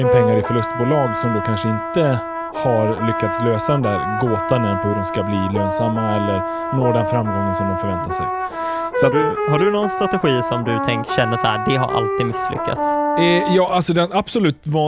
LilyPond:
\new Staff \with { instrumentName = "trombone" } { \time 4/4 \tempo 4 = 141 b4 e'2.~ | e'2 dis'4 e'4~ | e'4 fis'4 e'2~ | e'4 dis'4 e'2 |
dis'4 e'2 fis'4 | e'4 b'8 a'8 gis'4 fis'4 | e'4 cis'4 fis'2 | g'4 fis'8 e'8 d'2 | }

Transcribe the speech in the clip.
in pengar i förlustbolag som då kanske inte har lyckats lösa den där gåtan än på hur de ska bli lönsamma eller nå den framgången som de förväntar sig. Så har, du, har du någon strategi som du tänk, känner så här, det har alltid misslyckats? Eh, ja, alltså den absolut